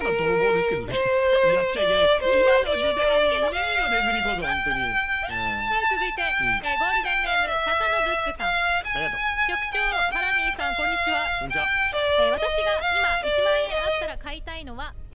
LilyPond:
\new Staff \with { instrumentName = "violin" } { \time 4/4 \tempo 4 = 136 ais'2 c''2 | d''4 c''4 d''2 | f''2 g''2 | a''2 g''4 a''4 |
g''8 f''8 e''2 f''4 | gis''2 g''8 f''8 g''4 | f''2 g''4 d''4 | dis''4 f''4 d''4 dis''4 | }